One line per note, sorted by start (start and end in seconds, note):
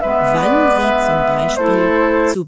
0.00 1.57 G#3
0.00 1.59 B3
0.00 1.58 B4
0.00 0.39 E5
0.41 0.80 D5
0.81 1.56 E5
1.56 2.34 A3
1.56 2.34 E4
1.56 2.34 A4
1.56 2.34 C5